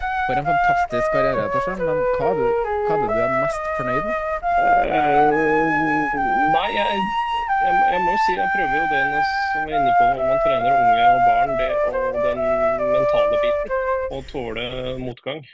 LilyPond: \new Staff \with { instrumentName = "flute" } { \time 4/4 \tempo 4 = 136 fis''4 f''4 dis''4 cis''4 | b'4 ais'4 gis'4 e''4 | dis''2 f''4 fis''4 | gis''2 g''4 ais''4~ |
ais''4 g''4 a''4 g''4~ | g''2 f''4 e''4 | f''2 e''8 d''8 c''8 d''8 | e''4 d''2 c''4 | }